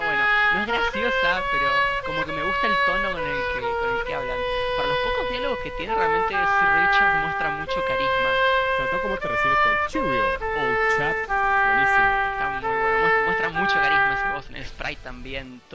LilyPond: \new Staff \with { instrumentName = "oboe" } { \time 4/4 \tempo 4 = 133 gis'4. ais'8 c''4 cis''4~ | cis''8 c''8 cis''2 b'4 | ais'4 b'2.~ | b'4 a'4 g'2~ |
g'4 c''2.~ | c''8 d''4. c''4 a'4~ | a'4 g'2. | a'2 g'2 | }